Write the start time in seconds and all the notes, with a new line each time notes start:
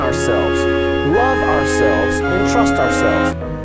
0.00 C#4 F4 G#4 C#5
1.11 C4 D#4 G#5
2.21 C#4 F5
2.78 C4 D#4